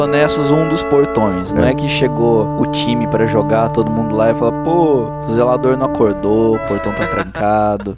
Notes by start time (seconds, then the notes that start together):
0.00 A3 C#4 A4 E5
1.46 D3 D4 F#5
5.83 D4
6.52 C#4 E4 E5
6.89 A#4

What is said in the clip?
honestos, um dos portões. Não É. é que chegou o time pra jogar, todo mundo lá e fala, pô, o zelador não acordou, o portão tá trancado.